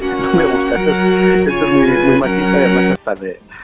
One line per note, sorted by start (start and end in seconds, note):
0.00 0.74 A#3
0.00 0.75 C#4
0.00 0.73 F#4
0.00 1.47 F#5
0.73 1.48 F#3
0.73 1.49 F#4
0.73 1.47 A#4
1.47 2.22 C#3
1.47 2.23 F4
1.47 1.86 C#5
1.47 2.21 G#5
1.86 2.21 B4
2.21 2.96 F#3
2.21 2.96 C#4
2.21 2.95 A#4
2.21 2.96 F#5